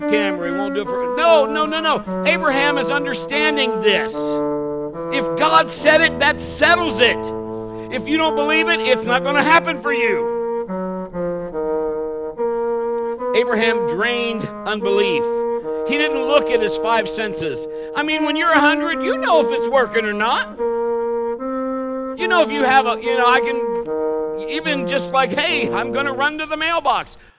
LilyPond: \new Staff \with { instrumentName = "bassoon" } { \time 4/4 \tempo 4 = 73 d'8 cis'8 b8 a8 gis8 fis8 e4 | a4 d4 e4 e,4 | a,2 a4 f4 | ais4 fis8 f8 dis4 ais4 |
b8 ais8 gis4 ais4 dis4~ | dis2 dis'8 d'8 c'8 ais8 | gis4 ais4 c'4 a4 | ais4 dis4 f4 ais,4 | }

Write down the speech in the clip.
Kim, or he won't do it for. No, no, no, no. Abraham is understanding this. If God said it, that settles it. If you don't believe it, it's not going to happen for you. Abraham drained unbelief. He didn't look at his five senses. I mean, when you're 100, you know if it's working or not. You know, if you have a, you know, I can even just like, hey, I'm going to run to the mailbox.